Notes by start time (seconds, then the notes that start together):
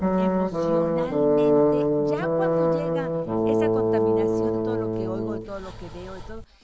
0.00 F#3
0.51 E3
1.09 D3
2.18 E3
3.25 A2